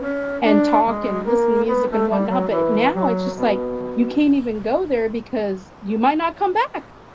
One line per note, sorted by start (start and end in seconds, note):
0.00 0.42 C#4
0.42 0.84 D4
0.86 1.24 G#3
1.24 1.66 A#3
1.66 1.87 B3
1.91 2.10 A3
2.10 2.28 G3
2.28 2.49 F#3
2.49 2.91 E3
2.95 3.34 F#3
3.34 4.18 B2